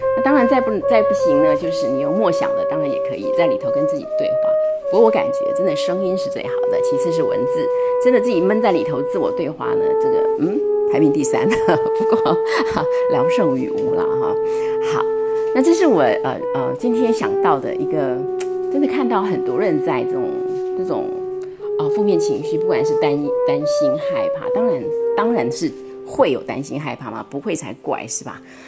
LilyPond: \new Staff \with { instrumentName = "horn" } { \time 4/4 \tempo 4 = 75 c''4 cis''8 c''8 cis''2 | c''8 cis''8 dis''4 cis''2 | b'1 | a'4 gis'4 a'2 |
b'4 a'2.~ | a'8 b'8 a'8 g'8 fis'2~ | fis'2. gis'4 | a'4 b'8 d''8 cis''8 b'8 ais'4 | }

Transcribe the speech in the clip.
那当然再不再不行呢，就是你用默想的，当然也可以在里头跟自己对话。不过我感觉真的声音是最好的，其次是文字。真的自己闷在里头自我对话呢，这个嗯。排名第三，不过聊胜于无了哈。好，那这是我呃呃今天想到的一个，真的看到很多人在这种这种啊负面情绪，不管是担担心害怕，当然当然是会有担心害怕嘛，不会才怪是吧？